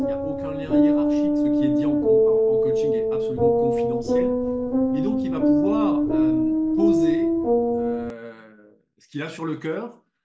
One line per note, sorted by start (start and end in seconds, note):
0.00 0.67 C#4
0.70 2.02 D4
2.02 3.37 A3
3.37 4.04 A#3
4.07 4.71 B3
4.71 5.39 C4
5.39 6.07 D4
6.09 6.76 D#4
6.76 7.44 E4
7.44 8.10 A#3